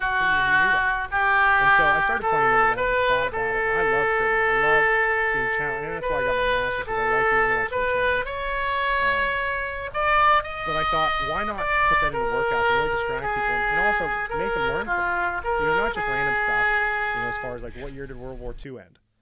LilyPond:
\new Staff \with { instrumentName = "oboe" } { \time 4/4 \tempo 4 = 109 fis'2 g'2 | a'4 b'4 a'2~ | a'2. b'4~ | b'8 a'4. b'4 cis''4~ |
cis''2 d''4 dis''4~ | dis''4 d''4 ais'2 | gis'2 ais'4 f'4 | ais'4 gis'2. | }